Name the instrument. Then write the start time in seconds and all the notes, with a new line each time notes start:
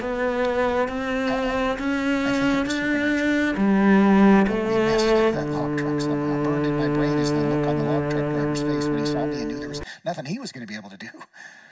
cello
0.00 B3
0.88 C4
1.78 C#4
2.65 D4
3.56 G3
4.47 A3
5.33 D3